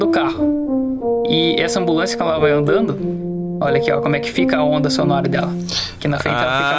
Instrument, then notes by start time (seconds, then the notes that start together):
tuba
0.00 E4
0.37 D4
0.66 C4
1.00 A#3
2.37 A3
2.65 G3
2.98 F3
3.66 A#3
4.36 C4
5.00 F3